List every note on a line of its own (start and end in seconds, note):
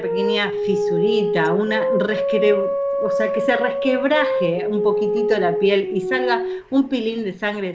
0.00 0.39 A#4
0.39 1.64 G#4
1.66 2.07 C5
2.07 4.12 C#5
4.12 4.53 C5
4.53 5.77 G#4
5.81 6.63 F#4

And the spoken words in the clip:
pequeña fisurita, una resquebre, o sea, que se resquebraje un poquitito la piel y salga un pilín de sangre,